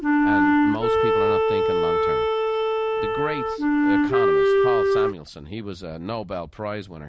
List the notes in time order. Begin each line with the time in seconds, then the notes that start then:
0.00 D4
0.78 A4
3.58 D4
4.09 G4